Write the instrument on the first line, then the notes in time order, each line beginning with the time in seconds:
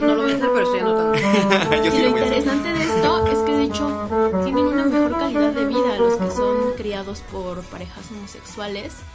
bassoon
0.00 D4
0.18 C#4
0.39 B3
0.79 A3
1.20 G3
1.63 A3
2.44 G#3
2.86 A3
3.68 G#3
4.09 A3
4.31 F#3
4.51 B3
4.70 C#4
4.91 D4
5.10 E4
5.33 D4
5.53 C#4
5.71 B3
5.97 A#3
6.18 F#3
6.33 B3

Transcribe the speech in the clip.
No lo voy a hacer, pero estoy anotando. yo sí y lo lo voy a hacer. interesante de esto es que de hecho tienen una mejor calidad de vida los que son criados por parejas homosexuales